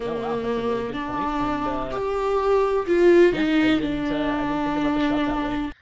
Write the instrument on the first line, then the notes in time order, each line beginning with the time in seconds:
viola
0.00 A#3
0.93 D4
1.91 G4
2.87 F4
3.32 D#4
3.81 D4